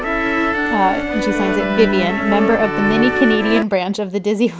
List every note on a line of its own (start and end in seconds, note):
0.00 0.53 C#4
0.00 0.55 E4
0.00 1.03 A4
0.00 0.53 E5
0.53 0.79 D4
0.53 2.07 D4
0.53 1.57 F#5
0.81 1.07 C#4
1.07 1.33 B3
1.07 2.08 B4
1.33 1.59 A3
1.58 2.09 G3
1.58 2.36 E5
2.07 2.60 A3
2.07 2.58 C#4
2.07 3.62 A4
2.37 3.62 D5
2.60 3.11 D3
2.60 3.38 F#4
3.12 3.38 D4
3.39 3.62 C4
3.39 3.62 E4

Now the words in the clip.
Uh, and she signs it Vivian, member of the mini Canadian branch of the Dizzy